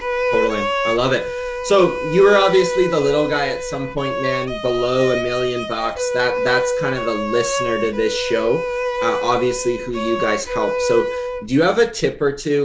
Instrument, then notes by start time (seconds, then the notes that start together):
violin
0.00 B4
0.49 C#5
0.99 B4
3.98 C#5
4.47 D#5
5.95 B4
6.95 C#5
7.92 B4
9.93 C#5
10.46 B4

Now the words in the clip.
Totally, I love it. So you were obviously the little guy at some point, man, below a million bucks. That that's kind of the listener to this show uh, obviously who you guys help. So do you have a tip or two?